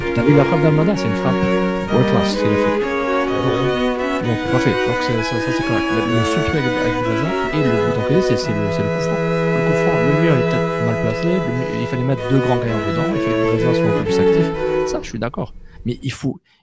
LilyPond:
<<
  \new Staff \with { instrumentName = "violin" } { \time 4/4 \tempo 4 = 128 ais'2 cis''2 | dis''4 b'4 cis''4 dis''4~ | dis''8 e''8 fis''2 gis''4~ | gis''4 fis''2 e''4~ |
e''4 dis''4 e''2~ | e''1~ | e''2 dis''4 e''4 | cis''4 b'4 a'4 b'4 | }
  \new Staff \with { instrumentName = "violin" } { \time 4/4 f'2 ais'2~ | ais'4 gis'4. fis'4.~ | fis'4 b'2. | cis''2 b'4. ais'8 |
b'1~ | b'1~ | b'1~ | b'8 a'4 gis'8 a'2 | }
  \new Staff \with { instrumentName = "viola" } { \time 4/4 cis'1 | ais4 dis'4 cis'2 | b8 cis'8 dis'8 e'8 fis'8 dis'8 e'4~ | e'2 dis'4 e'8 fis'8 |
gis'4 fis'4 gis'2~ | gis'1~ | gis'2 fis'4 e'4~ | e'4.~ e'16 d'16 cis'4 fis'4 | }
  \new Staff \with { instrumentName = "cello" } { \time 4/4 ais4. gis8 fis2 | g4 gis4 ais4 b4~ | b4. cis'8 dis'8 b8 e'8 dis'8 | cis'8 b8 a4 b4 cis'4 |
b2 e2~ | e1~ | e2 b4 gis8 e8 | a4 e4 fis8 e8 dis4 | }
>>